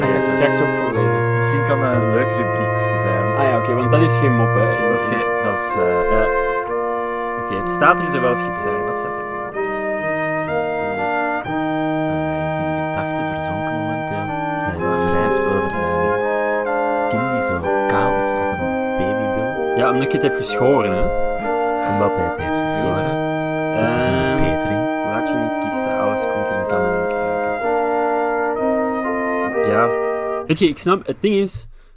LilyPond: <<
  \new Staff \with { instrumentName = "trumpet" } { \time 4/4 \tempo 4 = 63 c''4 cis''4 dis''2 | d''2 c''4 d''4~ | d''2 dis''4 f''4 | g''2.~ g''8 gis''8~ |
gis''4. f''4 g''4.~ | g''4. f''2 g''8~ | g''1 | f''2 dis''2 | }
  \new Staff \with { instrumentName = "horn" } { \time 4/4 gis'4 ais'4 c''2 | ais'2 c''4 ais'4~ | ais'1~ | ais'2.~ ais'8 gis'8~ |
gis'8 c''2 b'4 c''8~ | c''8 g'4 c''4 ais'4.~ | ais'2. c''4~ | c''4 ais'4. a'8 ais'4 | }
  \new Staff \with { instrumentName = "trombone" } { \time 4/4 dis'4 f'2.~ | f'1~ | f'2 dis'4. d'8 | dis'2. d'8 c'8~ |
c'8 f'8 dis'8 d'8 c'8 d'4 dis'8~ | dis'2~ dis'8 d'4 dis'8~ | dis'1~ | dis'4 d'4 dis'8 f'8 g'4 | }
  \new Staff \with { instrumentName = "tuba" } { \time 4/4 c4 ais,4 a,2 | ais,4 ais4 a4 ais4 | f4 gis4 g8 dis8 ais4 | dis2.~ dis8 f8 |
g8 gis2 g4 c'8~ | c'8 ais4 gis4 ais4 dis8~ | dis4. dis'4 d'8 c'8 ais8 | gis4 ais4 c'4 ais4 | }
>>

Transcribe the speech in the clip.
dat ga ik straks ook voorlezen. Misschien kan dat een leuk rubriekje zijn. Ah ja, oké, want dat is geen mop, hè. Dat is, en- ge- dat is eh, Oké, het staat er zoals je het zei. Wat staat er boven de deur? Hmm. eh, hij is in gedachten verzonken momenteel. Hij wrijft over kisten. zijn kin die zo kaal is als een babybil. Ja, omdat ik het heb geschoren, hè. Omdat hij het heeft geschoren. Jezus. Het is een Ehm, verbetering. laat je niet kiezen, alles komt in kannen en kruiken. Ja. Weet je, ik snap... Het ding is...